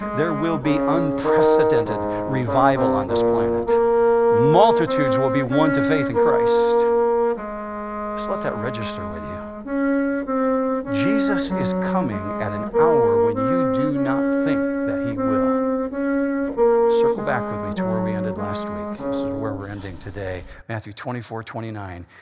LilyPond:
\new Staff \with { instrumentName = "bassoon" } { \time 4/4 \tempo 4 = 98 gis4 cis4 dis4 gis,4 | cis8 c8 ais,4 ais2 | c'4 cis'4 ais2 | gis2.~ gis8. cis'16~ |
cis'8. c'4 cis'4 fis4 gis16~ | gis8. ais4 c'4 cis'4~ cis'16~ | cis'8. c'4~ c'16 cis'4 ais4 | gis4 fis4 gis4 cis4 | }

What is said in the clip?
There will be unprecedented revival on this planet. Multitudes will be won to faith in Christ. Just let that register with you. Jesus is coming at an hour when you do not think that He will. Circle back with me to where we ended last week. This is where we're ending today. Matthew 24, 29.